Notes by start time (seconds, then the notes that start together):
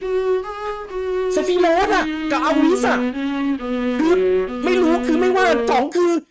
0.01 F#4
0.43 G#4
0.89 F#4
1.57 E4
1.82 D#4
2.47 C#4
2.69 B3
3.12 C#4
3.59 B3
4.02 F#3
4.47 B3
5.35 A#3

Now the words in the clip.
เซฟิโรสอะกับอัลวิสอะคือไม่รู้คือไม่ว่าสองคือ